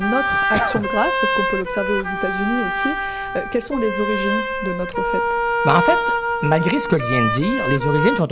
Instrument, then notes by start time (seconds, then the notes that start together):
oboe
0.00 G4
0.82 C5
1.64 B4
2.03 G4
3.71 C5
4.93 A#4
6.98 D5
7.40 C5
7.79 A#4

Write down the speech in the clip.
notre action de grâce, parce qu'on peut l'observer aux États-Unis aussi. Euh, quelles sont les origines de notre fête? Ben, en fait, malgré ce que je viens de dire, les origines sont